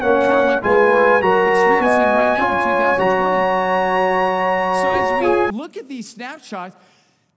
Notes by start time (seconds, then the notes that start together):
0.00 A#3 C#4 C#5 F#5
0.61 G#3 F4 B4 G#5
1.21 F#3 F#4 A#4 A#5
1.78 B3 D#5 G#5
2.37 C#4 F4 C#5
2.97 F#3 F#4 A#5
4.93 F#4
5.20 F4 G#4 G#5